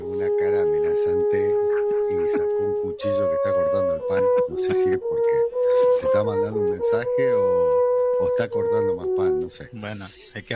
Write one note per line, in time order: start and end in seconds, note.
0.00 2.99 G#4
2.99 3.99 C#5
3.99 4.49 B4
4.50 5.00 F#4
5.01 5.51 A#4
5.52 6.01 B4
6.01 6.23 C5
6.23 6.48 A#4
6.51 6.76 G#4
6.79 7.01 A#4
7.01 8.50 B4
8.50 9.00 A#4
9.00 9.50 F#4